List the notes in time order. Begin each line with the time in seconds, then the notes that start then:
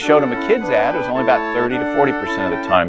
0.00 D4 F#4 A4 F#5
0.28 C#4 E4
0.58 B3 D4 B4
0.86 G5
1.12 A3 E4 C#5 A5
1.69 D4 A4 F#5
2.21 C#4 E4 A5
2.51 G5
2.65 A5